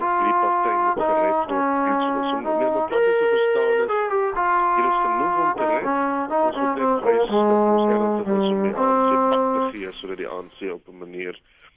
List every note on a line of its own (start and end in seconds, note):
0.00 0.97 F4
0.99 1.47 D#4
1.47 2.43 C#4
2.43 2.90 D#4
2.90 3.87 A#4
3.88 4.09 G#4
4.09 4.34 G4
4.35 5.56 F4
5.57 5.81 D#4
5.84 6.29 C#4
6.29 6.53 D#4
6.54 6.77 C#4
6.77 7.01 C4
7.03 7.27 A#3
7.28 8.24 G#3
8.24 8.72 G3
8.76 9.73 C4